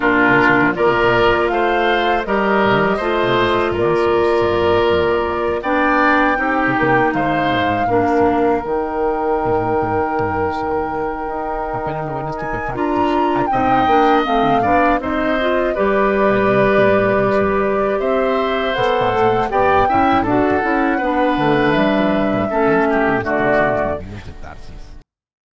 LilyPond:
<<
  \new Staff \with { instrumentName = "flute" } { \time 4/4 \tempo 4 = 80 ais'4 d''4 f''4 dis''4~ | dis''4 d''2~ d''8 g''8~ | g''4. f''2 g''8~ | g''1~ |
g''8 gis''8 ais''4 g''4 f''4 | dis''4 d''2. | e''4 fis''4 g''4 fis''4~ | fis''4 e''2 d''4 | }
  \new Staff \with { instrumentName = "oboe" } { \time 4/4 f'4 ais'4 c''4 ais'4 | c''4 ais'2~ ais'8 d''8~ | d''8 g'4 c''4 ais'4.~ | ais'1~ |
ais'2 dis''4. d''8 | c''4 b'2. | c''2 d''8 e''8 a'4 | b'2 a'8 g'8 fis'4 | }
  \new Staff \with { instrumentName = "clarinet" } { \time 4/4 d'4 f'2 g'4 | f'2.~ f'8 d'8~ | d'8 dis'2 d'4 dis'8~ | dis'1~ |
dis'4 f'4 dis'8 d'8 c'8 d'8 | dis'8 f'8 g'2.~ | g'4 a'4 g'8 e'8 fis'8 e'8 | d'2 cis'4 a4 | }
  \new Staff \with { instrumentName = "bassoon" } { \time 4/4 ais,4 ais4 a4 g4 | a4 ais2~ ais8 b8~ | b8 c'8 ais8 gis4 ais4 dis8~ | dis2. dis'4~ |
dis'4 d'4 c'8 ais8 a8 b8 | c'4 g2. | c'4 b8 a8 b8 cis'8 d'8 cis'8 | b8 a8 g4 a4 d4 | }
>>